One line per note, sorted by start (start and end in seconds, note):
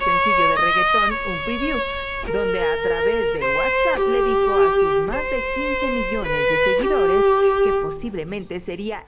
0.00 0.56 C#5
0.56 1.10 D#5
1.10 2.24 C#5
2.27 3.41 A#4
3.41 3.95 C5
3.95 5.10 G4
5.12 6.24 C5
6.24 6.81 B4
6.83 7.97 G4